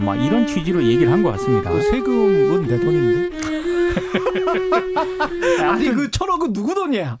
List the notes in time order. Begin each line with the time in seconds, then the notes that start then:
0.00 D4
0.67 F4
1.34 G4
1.65 G#4
1.98 G4
2.65 F4
3.31 D#4
3.63 F4
3.95 F#4
5.28 F4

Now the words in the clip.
막 이런 취지로 얘기를 한 것 같습니다. 그 세금은 내 돈인데? 아니 아무튼 그 천억은 누구 돈이야?